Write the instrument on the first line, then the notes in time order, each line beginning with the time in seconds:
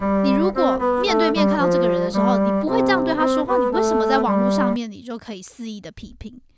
bassoon
0.00 G3
0.55 C4
0.78 B3
1.06 A3
1.34 G3
1.57 F3
2.12 G3
2.65 C3
3.16 C4
3.47 B3
3.71 A3
4.26 G3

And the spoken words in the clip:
你如果面对面看到这个人的时候，你不会这样对他说话，你为什么在网络上面你就可以肆意的批评？